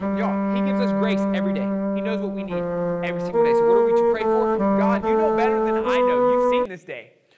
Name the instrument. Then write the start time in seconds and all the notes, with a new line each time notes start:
bassoon
0.00 G3
2.48 F3
3.31 A#3
4.19 A3
4.57 G3
5.01 A3
5.82 B3